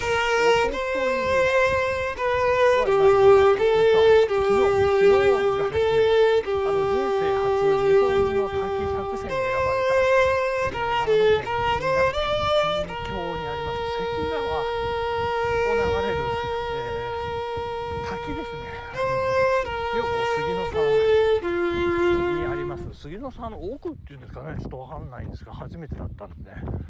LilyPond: \new Staff \with { instrumentName = "violin" } { \time 4/4 \tempo 4 = 84 ais'4 c''2 b'4 | g'4 a'4 g'2 | a'4 g'2.~ | g'4 c''2 ais'8 a'8 |
ais'8 c''8 d''4 ais'2~ | ais'1~ | ais'2~ ais'8 c''4 ais'8~ | ais'4 a'4 f'2 | }